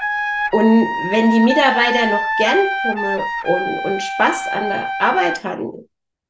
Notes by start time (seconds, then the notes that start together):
0.00 G#5
0.51 A#5
1.48 A5
2.45 G5
2.96 A5
3.18 A#5
3.44 G5